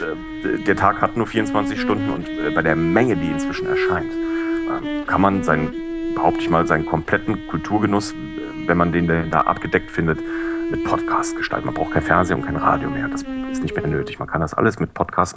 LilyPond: \new Staff \with { instrumentName = "viola" } { \time 4/4 \tempo 4 = 136 dis'2. cis'4 | b8 cis'8 dis'4 e'4 cis'4 | fis'4 e'2 d'8 cis'8 | b4 e'2. |
dis'1~ | dis'2. e'4~ | e'2 dis'2 | cis'2 c'4 gis4 | }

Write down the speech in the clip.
äh, der Tag hat nur 24 Stunden und äh, bei der Menge, die inzwischen erscheint, ähm, kann man seinen, behaupte ich mal, seinen kompletten Kulturgenuss, wenn man den da abgedeckt findet, mit Podcast gestalten. Man braucht kein Fernsehen und kein Radio mehr. Das ist nicht mehr nötig. Man kann das alles mit Podcast